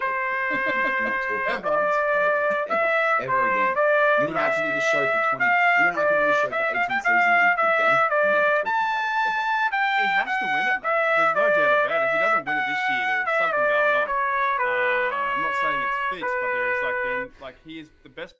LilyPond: \new Staff \with { instrumentName = "trumpet" } { \time 4/4 \tempo 4 = 111 c''2. d''4~ | d''4 e''4 c''4 d''4 | e''2 f''4 d''4 | e''8 f''16 g''16 f''4 e''4 d''4 |
a''2 g''4 fis''4 | e''4 d''4 e''4 fis''4~ | fis''8 e''8 d''4 cis''4 b'4 | cis''2 b'2 | }